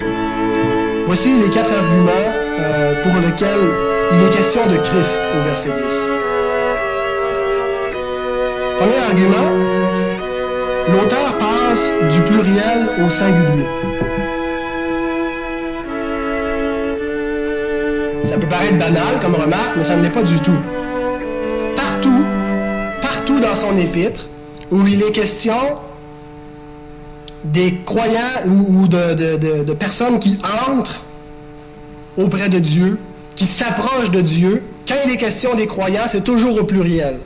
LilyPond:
<<
  \new Staff \with { instrumentName = "violin" } { \time 4/4 \tempo 4 = 53 a'4 cis''4 fis''4 e''4 | fis''4 e''2 dis''4 | cis''4 dis''4 e''4 fis''4 | gis''2 e''4 fis''4~ |
fis''2.~ fis''16 e''8.~ | e''4~ e''16 fis''2~ fis''8.~ | fis''1~ | fis''1 | }
  \new Staff \with { instrumentName = "violin" } { \time 4/4 e'4 a'2 cis''4 | dis''4 cis''2 b'4 | ais'4 b'4 gis'4 b'4~ | b'2 a'2~ |
a'2~ a'16 b'4.~ b'16~ | b'16 a'2.~ a'8.~ | a'1~ | a'1 | }
  \new Staff \with { instrumentName = "viola" } { \time 4/4 cis'4 e'4 d'4 a'4~ | a'4 gis'4 g'4 fis'4~ | fis'2 e'4 dis'4 | e'2. d'4~ |
d'1~ | d'16 cis'4 d'2~ d'8.~ | d'1~ | d'1 | }
  \new Staff \with { instrumentName = "cello" } { \time 4/4 a,4 a4 d'4 cis'4 | c'4 cis'8 b8 ais4 b4 | fis4 b4 cis'4 b4 | e'2 cis'4 d'4 |
d4~ d16 d'8 cis'8 b8 a8 g8.~ | g16 a4 d2~ d8.~ | d1~ | d1 | }
>>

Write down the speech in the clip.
Voici les quatre arguments euh, pour lesquels il est question de Christ au verset 10. Premier argument, l'auteur passe du pluriel au singulier. Ça peut paraître banal comme remarque, mais ça ne l'est pas du tout. Partout, partout dans son épître, où il est question des croyants ou, de, personnes qui entrent auprès de Dieu, qui s'approchent de Dieu, quand il est question des croyants, c'est toujours au pluriel.